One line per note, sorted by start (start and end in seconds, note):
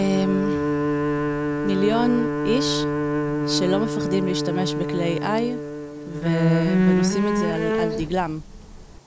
0.00 6.22 D3
6.22 6.65 E3
6.65 7.09 F#3
7.09 7.54 G#3
7.54 7.98 A3